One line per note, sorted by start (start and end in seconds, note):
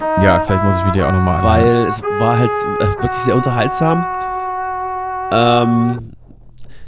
0.00 0.48 D#4
0.48 0.98 E4
0.99 1.99 F#4
2.03 2.98 G#4
2.98 5.98 F#4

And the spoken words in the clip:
Ja, vielleicht muss ich mit dir auch nochmal weil es war halt äh, wirklich sehr unterhaltsam. Ähm,